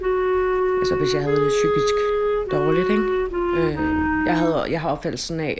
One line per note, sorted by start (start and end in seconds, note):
0.00 1.23 F#4
1.24 2.46 G#4
2.46 3.28 F#4
3.30 3.71 F4
3.72 4.55 D#4